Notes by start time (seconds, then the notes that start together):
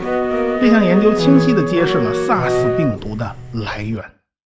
0.00 B3 F#4 D#5
0.30 A#3
0.59 G#3 G#4
0.89 F#3
1.18 E3 C#5
1.75 F#3 A#3 F#4
2.36 B2 F#3 D#5